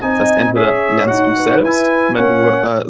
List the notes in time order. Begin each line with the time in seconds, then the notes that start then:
0.00 C4 D#4 D#5 G#5
0.54 C#4 G#4 C#5 E5
1.06 D#4 F#4 F#5
1.36 B4
1.62 E4 G#5
2.14 A#3 C#4 C#5 F#5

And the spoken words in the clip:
Das heißt, entweder lernst du selbst, wenn du äh,